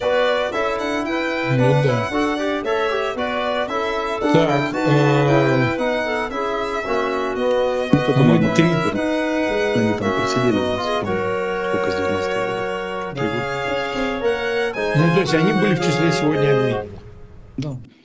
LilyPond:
<<
  \new Staff \with { instrumentName = "violin" } { \time 4/4 \tempo 4 = 114 d''4 e''8 fis''8 g''4 fis''4~ | fis''4 e''4 d''4 e''4 | fis''8 g''8 a''4 g''4 fis''4 | e''2 dis''2 |
e''4 fis''2 e''4 | dis''4 cis''2.~ | cis''4 f''2 fis''4 | gis''4 fis''4 f''4 dis''4 | }
  \new Staff \with { instrumentName = "clarinet" } { \time 4/4 b'4 a'4 b'2 | a'8 d''8 cis''4 b'4 a'4~ | a'4 b'2~ b'8 a'8 | gis'4 fis'2 b'4~ |
b'8 ais'8 b'2 fis'4~ | fis'8 gis'8 ais'2.~ | ais'4 cis''2. | c''4 ais'8 c''8 cis''4 c''4 | }
  \new Staff \with { instrumentName = "trombone" } { \time 4/4 fis'4 e'2 d'8 e'8 | fis'8 g'8 a'8 g'8 fis'4 e'4 | d'8 e'8 fis'4 e'4 dis'4 | e'4 cis'4 b4 fis'4 |
e'4 dis'2 cis'4 | dis'8 f'8 fis'2.~ | fis'4 gis'2 ais'4 | dis'8 f'8 fis'4 gis'4.~ gis'16 fis'16 | }
  \new Staff \with { instrumentName = "tuba" } { \time 4/4 b4 cis'8 d'8 e'4 b8 cis'8 | d'4 a4 b4 cis'4 | d'4 dis'4 e'4 b4 | cis'4 ais4 b2 |
cis'4 dis'4 gis4 ais4 | b4 fis2.~ | fis4 cis4 cis'8 c'8 ais4 | gis4 dis4 f8 fis8 gis4 | }
>>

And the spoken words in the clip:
Ну да. Так, э, Ну, поэтому Мы могли три- вернуть. Они там просидели у нас, по-моему, сколько с 19 года? Три года. ну то есть они были в числе сегодня обмененных. Да.